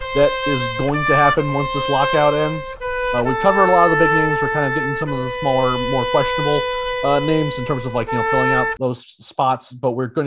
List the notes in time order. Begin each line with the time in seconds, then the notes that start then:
0.00 C5
0.93 D5
1.37 C5
2.80 B4
3.24 A4
5.06 B4
8.06 A4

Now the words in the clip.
that is going to happen once this lockout ends. Uh, we've covered a lot of the big names. We're kind of getting some of the smaller, more questionable uh, names in terms of like you know filling out those spots, but we're going